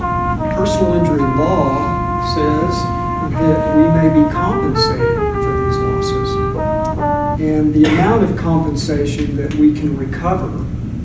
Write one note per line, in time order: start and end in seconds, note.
0.00 0.38 F4
0.38 1.18 D#4
1.18 3.30 F4
3.34 4.33 D#4
4.33 4.51 F4
4.51 4.71 G4
4.74 4.94 A4
4.98 5.17 A#4
5.17 5.33 G#4
5.33 6.55 G4
6.57 6.97 D#4
6.98 7.39 D4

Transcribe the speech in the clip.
Personal injury law says that we may be compensated for these losses. And the amount of compensation that we can recover